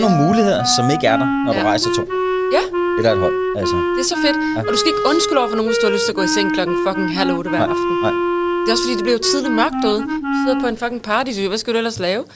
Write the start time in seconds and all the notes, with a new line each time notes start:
0.00 A#3
0.54 B3
1.04 C#4
1.54 D#4
1.80 F4
2.06 F#4
2.69 F4
3.05 F#4
3.59 F4
4.09 D#4
4.60 G#4
5.64 A#4
6.13 D#4
6.63 F4
6.90 D#4
7.13 C#4
7.43 D#4
7.64 F4
9.19 F#4
9.40 D#4
9.68 C4
9.94 C#4
10.06 D#4
10.20 C#4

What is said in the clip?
nogle muligheder, som ikke er der, når du Ja. rejser to. Ja, Eller et hold. Altså. det er så fedt. Ja. Og du skal ikke undskylde over for nogen, hvis du har lyst til at gå i seng klokken fucking halv otte hver Nej, aften. nej. Det er også fordi, det bliver jo tidligt mørkt derude. Du sidder på en fucking party, så hvad skal du ellers lave?